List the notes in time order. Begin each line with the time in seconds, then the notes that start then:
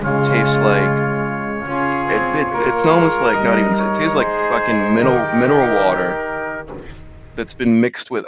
0.00 C#3 G#3 F4 C#5
1.66 C#4 F4 G#4
2.10 C4
2.53 A#3 A#4
2.92 G#3
3.32 G3 D#4 D#5
3.77 C#5
4.18 G#3 G#4 C5
5.01 D#3 G4 A#4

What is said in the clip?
tastes like it, it. It's almost like not even. It tastes like fucking mineral mineral water that's been mixed with.